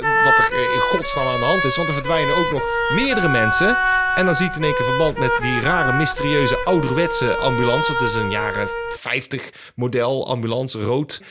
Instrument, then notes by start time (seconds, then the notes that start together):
oboe
0.02 A4
0.50 B4
1.01 C#5
2.03 B4
2.56 A#4
3.08 F#4
4.59 B4
5.15 A#4
5.40 G#4
5.62 F#4
6.16 B4
6.67 A#4